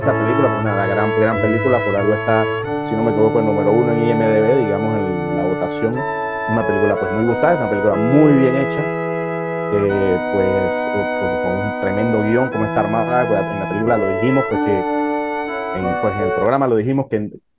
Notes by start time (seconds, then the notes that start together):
0.00 A2 C#4 E4 A4
0.65 E4 A4 C#5
1.30 G#2 B4 E5
1.97 A2 A4 C#5
2.63 D3 D4 F#5
5.28 D4
5.93 C#4 E4 A5
6.59 A3 C#5 G#5
6.95 F#5
7.21 B3 B4
7.29 D#4
7.90 E3 G#4 E5
9.87 B3 D#4 F#5
12.50 E3 E4 G#5
13.85 C#4 A4 E5
14.51 D4 F#5
15.47 C#4 E4
15.80 B3 F#4 D5
16.15 A3 C#5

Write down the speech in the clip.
esa película, pues una gran, gran película, por algo está, si no me equivoco, el número uno en IMDb, digamos, en la votación. Una película pues muy gustada, es una película muy bien hecha, eh, pues pues, con un tremendo guion, como está armada, pues, en la película lo dijimos, pues que, en, pues en el programa lo dijimos que,